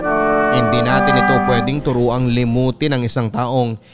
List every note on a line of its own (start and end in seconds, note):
0.00 0.86 D3
0.00 0.88 A3
0.00 0.86 F#4
0.00 1.69 D5
0.86 1.73 G3
0.86 1.73 B3
0.86 1.71 G4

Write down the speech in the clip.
Hindi natin ito pwedeng turuang limutin ng isang taong